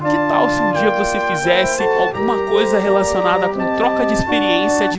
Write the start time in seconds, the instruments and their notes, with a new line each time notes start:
0.00 tuba D4, trombone F4, horn D5, trumpet A5
0.73 tuba A#3, trumpet G5
1.42 trombone E4, horn C5
1.77 tuba A3, trombone F#4, trumpet A5
2.12 tuba G3, trombone G4, horn A#4, trumpet A#5
2.47 tuba A3, horn C5
2.82 tuba A#3, horn D5
3.19 tuba G3
3.54 tuba C4, horn D#5, trumpet A5
4.26 tuba D4, trombone F#4, horn D5